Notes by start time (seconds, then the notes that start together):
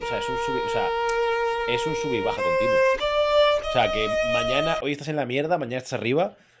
0.00 A#4
2.37 C5
2.99 D5
3.63 D#5